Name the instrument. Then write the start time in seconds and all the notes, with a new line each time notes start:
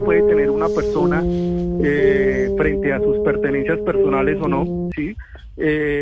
tuba
0.00 G#3
0.97 F3
1.96 G3
2.94 G#3
3.92 G3
4.45 F3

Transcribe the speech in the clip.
puede tener una persona eh, frente a sus pertenencias personales o no, ¿sí?